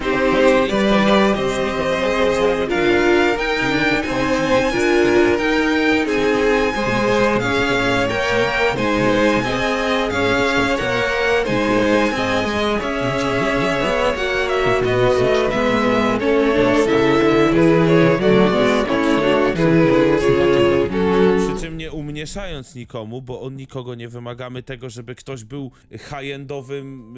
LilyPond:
<<
  \new Staff \with { instrumentName = "violin" } { \time 4/4 \tempo 4 = 89 c''4 d''4 dis''2 | f''4 g''4 gis''2 | g''4 gis''2 f''4 | g''4 gis''2 f''4 |
fis''4 gis''2 e''4~ | e''4 fis''8 e''8 dis''4 e''4 | cis''4 e''4 b'8 cis''8 d''4 | cis''4 b'4 cis''4 a'4 | }
  \new Staff \with { instrumentName = "violin" } { \time 4/4 g'4 b'4 c''2 | ais'2 c''4 ais'4~ | ais'4 gis'4 c''4 cis''4~ | cis''4 c''4 dis''4 cis''4~ |
cis''4 c''4 dis''4 cis''4~ | cis''2 b'2 | a'2 gis'4 fis'4 | e'8 fis'8 gis'2 fis'4 | }
  \new Staff \with { instrumentName = "viola" } { \time 4/4 dis'4 g'2 gis'4 | f'4 dis'2 f'4 | dis'2 gis'2 | ais'4 dis'4 gis'2 |
ais'4 dis'4 gis'2~ | gis'4 fis'2 b4 | cis'8 d'8 e'2 a8 b8 | cis'8 d'8 e'4 f'4 cis'4 | }
  \new Staff \with { instrumentName = "cello" } { \time 4/4 c'4 g4 c'2 | d'4 dis'8 d'8 c'4 d'4 | dis'4 c'4 gis4 cis'4 | ais4 gis4 c'4 cis'4 |
ais4 gis4 c'8 gis8 cis'4~ | cis'8 b8 ais4 b8 a8 gis4 | a4 cis8 d8 e4 fis8 gis8 | a4 e8 d8 cis4 fis4 | }
>>